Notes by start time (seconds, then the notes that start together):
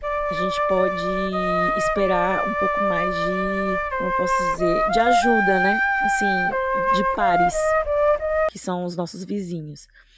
0.02 D5
1.31 D#5
1.95 D5
3.90 C5
4.58 D#5
4.89 F5
5.21 G5
6.51 C5
7.18 F5
7.51 D#5
7.85 D5
8.19 D#5